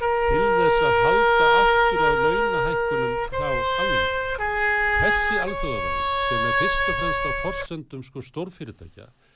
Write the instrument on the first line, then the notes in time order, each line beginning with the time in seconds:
oboe
0.00 A#4
3.32 C5
4.38 G#4
5.45 C#5